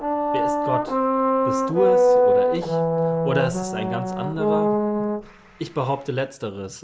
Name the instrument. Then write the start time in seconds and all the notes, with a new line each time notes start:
trombone
0.00 D4
0.88 C4
1.72 B3
2.65 E3
3.50 F#3
4.36 G#3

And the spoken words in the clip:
Wer ist Gott? Bist du es oder ich? Oder ist es ein ganz anderer? Ich behaupte letzteres,